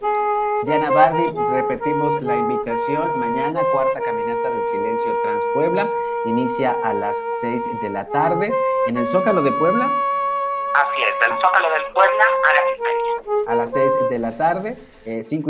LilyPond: \new Staff \with { instrumentName = "saxophone" } { \time 4/4 \tempo 4 = 136 gis'4. ais'8 c''8 ais'8 gis'4 | ais'4 gis'4 ais'2 | c''4 ais'2.~ | ais'1~ |
ais'2~ ais'16 gis'4 c''8.~ | c''16 cis''2.~ cis''8.~ | cis''2. c''4~ | c''4 ais'4 gis'8 ais'8 c''4 | }